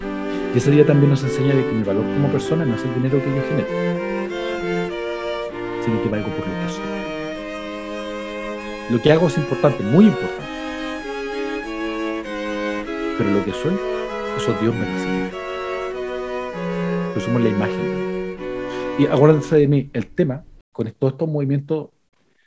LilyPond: <<
  \new Staff \with { instrumentName = "violin" } { \time 4/4 \tempo 4 = 98 g'2 a'4 g'4~ | g'4 c''2 f''4 | d''4 ais'4 dis''2~ | dis''2 gis''2 |
fis''4 gis''2. | fis''4 e''4 dis''4 e''4 | fis''4 e''4 dis''4 cis''4~ | cis''2 b'2 | }
  \new Staff \with { instrumentName = "violin" } { \time 4/4 d'4 e'4 fis'4 d'4 | e'4 f'8 g'8 a'8 ais'8 c''8 a'8 | ais'4 f'4 ais'2 | c''2. cis''4~ |
cis''4 dis''4 gis'4 cis''4 | c''4 gis'8 ais'8 b'2 | ais'4 cis''4 b'2 | ais'2 fis'2 | }
  \new Staff \with { instrumentName = "viola" } { \time 4/4 b4. c'4. b4 | c'2 f'2~ | f'4 d'4 dis'2~ | dis'2. f'4 |
fis'4 dis'4 cis'8 dis'8 e'4 | dis'4 e'4 fis'4 gis'4 | cis'4 fis'2 gis'4 | fis'2 d'2 | }
  \new Staff \with { instrumentName = "cello" } { \time 4/4 g8 fis8 e4 d4 g,4 | c4 a4 f8 g8 a8 f8 | ais4 ais,4 dis8 f8 g8 dis8 | gis2. cis'8 c'8 |
ais4 c'4 cis'4 a4 | gis4 cis'4 b8 a8 gis4 | fis4 ais4 b4 f4 | fis2 b,2 | }
>>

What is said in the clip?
Y ese día también nos enseña de que mi valor como persona no es el dinero que yo genero, sino que valgo por lo que soy. Lo que hago es importante, muy importante. Pero lo que soy, eso Dios me lo asigna. Pues somos la imagen de Dios. Y acuérdense de mí, el tema con todos estos movimientos